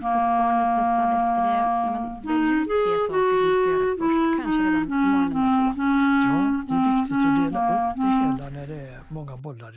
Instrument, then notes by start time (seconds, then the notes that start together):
clarinet
0.00 A#3
2.23 D#4
2.66 G#4
3.09 F#4
3.96 E4
4.41 D#4
4.86 C#4
5.30 C4
5.74 C#4
6.66 C4
7.06 C#4
7.50 A#3
7.94 C4